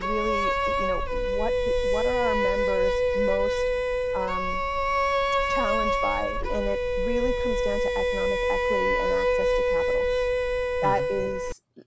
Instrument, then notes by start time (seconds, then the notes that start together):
viola
0.01 C#5
1.06 B4
4.28 C#5
6.44 B4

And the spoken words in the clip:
really, you know, what what are our members most um, challenged by? And it really comes down to economic equity and access to capital. That mm-hmm. is,